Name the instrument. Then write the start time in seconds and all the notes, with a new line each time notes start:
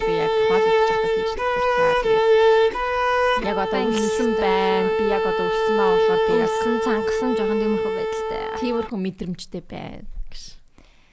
violin
0.00 A4
1.37 B4
2.03 A4
2.73 B4
3.43 A4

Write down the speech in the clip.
Би яг хоол идэж байхдаа тэгж идэх дуртай. Тэгээд яг одоо үлсэн байна. Би яг одоо үлсэн байгаа болохоор би яг Үлсэн цангасан жоохон дэмэрхүү байдалтай. тиймэрхүү мэдрэмжтэй байна гэж.